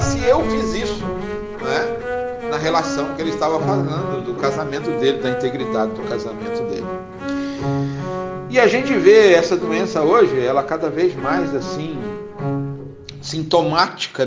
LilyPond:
\new Staff \with { instrumentName = "double bass" } { \time 4/4 \tempo 4 = 150 cis'8 b8 a4 gis8 fis8 gis4 | ais4 b4 ais8 c'8 cis'4 | gis4 cis4 fis4 gis4 | ais4 b4 a4 gis4 |
ais4 fis4 cis'4 cis4 | fis2 cis'4 ais4 | a4 gis2. | cis'4 fis4 gis4 cis4 | }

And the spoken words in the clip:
se eu fiz isso, né? Na relação que ele estava fazendo do casamento dele, da integridade do casamento dele. E a gente vê essa doença hoje, ela cada vez mais assim sintomática